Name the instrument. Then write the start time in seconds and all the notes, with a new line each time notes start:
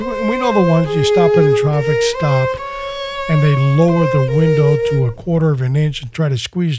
viola
0.00 C5
0.85 G#4
1.73 A#4
2.14 C5
2.58 C#5
3.88 C5
4.28 A#4